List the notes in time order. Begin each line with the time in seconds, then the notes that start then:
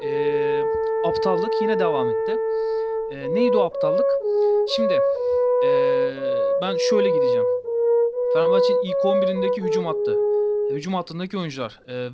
0.00 A4
3.21 B4
3.71 C#5
4.20 G#4
4.67 C#5
5.15 B4
6.14 C#5
6.64 B4
7.64 A#4
8.12 B4
8.86 C#5
9.34 B4
9.61 A4
9.85 G#4